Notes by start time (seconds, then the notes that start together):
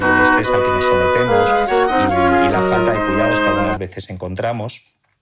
0.00 B2 D#4 F#4 B4
0.42 B3 F#4 B4 D#5
1.26 A#3 G#4 F5
1.46 G#3
1.66 A#3 F#4 C#5 F#5
1.87 C4 D#4 D#5
2.08 C#4 F4 C#5 F5
2.31 G#4
2.50 F#3 F#4 A#4 D#5
2.73 F4
2.92 G#3 D#4 C5
3.55 F5
3.66 F#5